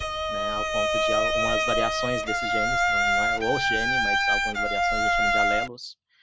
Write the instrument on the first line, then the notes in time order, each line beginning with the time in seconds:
violin
0.00 D#5
2.26 F5
3.41 G5
4.54 F5